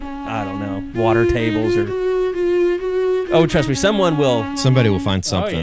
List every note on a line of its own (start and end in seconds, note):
0.00 0.93 C#4
0.94 1.39 F4
1.39 1.62 D#4
1.62 1.85 F4
1.87 2.33 F#4
2.33 2.79 F4
2.79 3.26 F#4
3.26 3.48 F4
3.48 3.71 D#4
3.72 5.12 C#4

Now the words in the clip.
I don't know, water tables or Oh, trust me, someone will Somebody will find something.